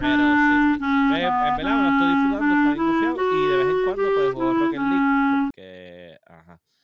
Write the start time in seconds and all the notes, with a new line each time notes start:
0.01 D4
0.79 C#4
1.19 B3
1.60 C#4
2.37 D4
2.75 E4
3.14 F#4
3.94 G4
4.36 E4
4.73 C#4